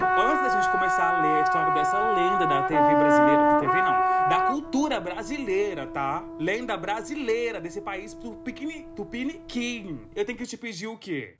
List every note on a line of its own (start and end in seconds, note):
0.00 2.72 F#4
2.72 3.63 D4
3.64 4.55 F#4
4.55 10.43 E4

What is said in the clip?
Antes da gente começar a ler a história dessa lenda da TV brasileira, da TV não, da cultura brasileira, tá? Lenda brasileira desse país tupiniquim. Eu tenho que te pedir o quê?